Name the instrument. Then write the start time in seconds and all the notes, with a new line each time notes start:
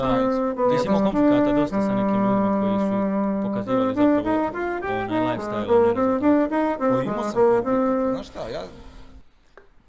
bassoon
0.00 C4
0.55 B3
0.85 G3
1.11 D4
1.71 G3
3.65 C4
3.94 D4
4.23 D#4
4.53 F4
4.81 G4
5.09 D#4
5.36 G#3
5.67 A#3
5.94 C4
6.20 D4
6.50 D#4
6.79 C4
7.04 G#3
7.34 A#3
7.63 C4